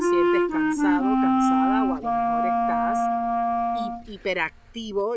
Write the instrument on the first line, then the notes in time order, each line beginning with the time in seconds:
clarinet
0.00 F4
0.49 D#4
0.75 D4
0.98 C4
2.01 A#3